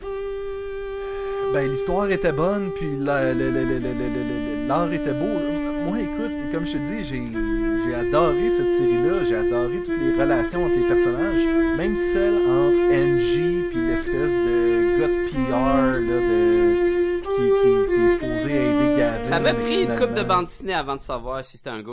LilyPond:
\new Staff \with { instrumentName = "viola" } { \time 4/4 \tempo 4 = 94 g'1~ | g'4 e'4 d'2~ | d'2.~ d'8 e'8~ | e'8 f'2. e'8~ |
e'8 f'4 e'4 f'4.~ | f'4. e'8 f'2 | c'4 f'2 g'4 | f'8 dis'8 d'4 ais2 | }